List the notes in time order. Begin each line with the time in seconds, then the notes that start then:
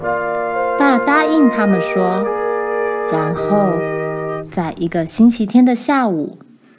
0.00 A#3 F4 D5 F5
0.53 C5
1.11 A#4 D#5
1.68 G4
2.23 G#4 D5
3.34 D#3 G4 D#5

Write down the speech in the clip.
爸答应他们说。然后，在一个星期天的下午，